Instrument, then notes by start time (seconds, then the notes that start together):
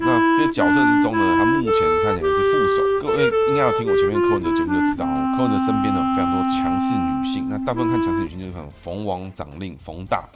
clarinet
0.00 E4
0.56 D4
1.09 E4
1.63 A4
2.20 G4
3.04 A4
3.17 A#4
3.30 A4
3.84 G4
4.11 F4
4.40 E4
4.66 D4
4.96 C4
7.72 E4